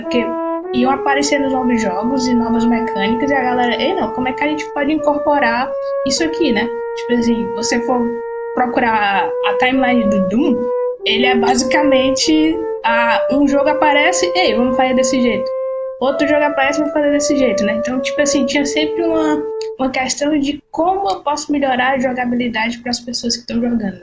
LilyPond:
\new Staff \with { instrumentName = "horn" } { \time 4/4 \tempo 4 = 97 e'4 fis'8 gis'8 a'2~ | a'1 | d''4 cis''4 ais'2~ | ais'2~ ais'8. b'4 cis''16~ |
cis''8. b'4 g'4 c''4 ais'16~ | ais'16 a'8 d''4 c''2~ c''16~ | c''2 e''4. d''8~ | d''4 cis''4 a'2 | }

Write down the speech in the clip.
Porque iam aparecendo novos jogos e novas mecânicas e a galera, ei, não, como é que a gente pode incorporar isso aqui, né? Tipo assim, você for procurar a timeline do Doom, ele é basicamente a, um jogo aparece, ei, vamos fazer desse jeito outro jogo aparece vai fazer desse jeito, né? Então, tipo assim, tinha sempre uma, uma questão de como eu posso melhorar a jogabilidade para as pessoas que estão jogando,